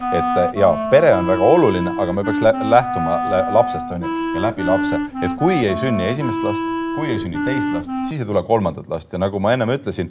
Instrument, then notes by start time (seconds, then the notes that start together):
clarinet
0.00 B3
0.54 A3
1.09 E4
2.20 D4
2.49 C4
2.76 B3
3.99 E4
4.54 D4
5.11 C4
5.36 B3
5.64 A3
6.17 E4
7.31 D4
7.83 C4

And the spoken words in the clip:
et ja pere on väga oluline, aga me peaks lä lähtuma lä lapsest, on ju, ja läbi lapse, et kui ei sünni esimest last kui ei sünni teist last, siis ei tule kolmandat last ja nagu ma ennem ütlesin